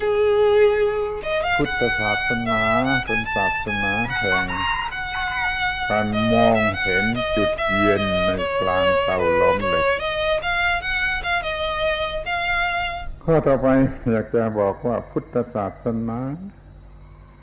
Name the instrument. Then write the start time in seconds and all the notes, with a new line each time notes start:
violin
0.00 G#4
1.22 D#5
1.43 F5
1.64 F#5
2.45 E5
2.84 F#5
3.07 G#5
3.25 A5
3.67 G#5
4.09 F#5
4.48 A#5
4.91 F#5
6.12 D#5
6.55 E5
6.73 F#5
7.14 D#5
7.57 E5
7.96 D#5
8.37 C#5
9.18 B4
9.60 C#5
9.99 D#5
10.42 F5
10.81 F#5
11.23 F5
11.42 D#5
12.25 F5